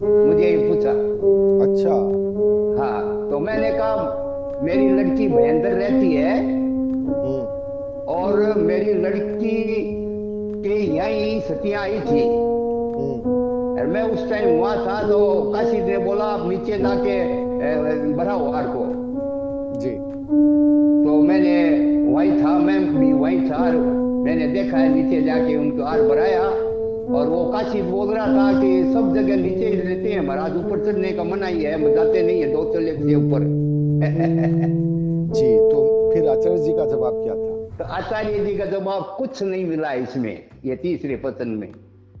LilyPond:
\new Staff \with { instrumentName = "tuba" } { \time 4/4 \tempo 4 = 51 gis4 g4 gis4 cis'4 | c'8 ais8 c'4 cis'4 gis4~ | gis4~ gis16 cis'4 ais4 b8.~ | b16 ais8 gis8 ais4 b4.~ b16~ |
b16 cis'4 d'2~ d'16 c'8 | b4 c'8 b8 a4 b4 | c'4 fis4 gis4 a4 | d4 e4 a2 | }